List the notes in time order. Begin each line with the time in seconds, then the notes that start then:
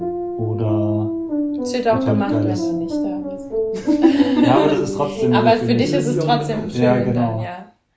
0.00 F4
0.66 E4
1.28 D4
1.57 B3
1.93 C4
2.25 D4
2.57 E4
2.89 D4
3.21 C#4
3.50 A3
3.86 D4
4.17 B3
4.50 G3
5.15 A3
5.80 D3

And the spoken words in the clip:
Oder. Es wird auch gemacht, wenn du nicht da bist. ja, aber das ist trotzdem. aber für dich ist es trotzdem schön, ja, genau. dann, ja.